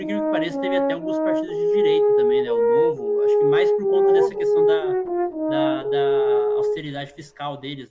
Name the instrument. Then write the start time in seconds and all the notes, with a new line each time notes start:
horn
0.00 D#4
0.47 C#4
0.97 D#4
1.48 G#4
2.46 A#4
2.96 G#4
3.80 G4
4.34 G#4
4.81 F#4
5.06 F4
5.31 D#4
5.81 G#4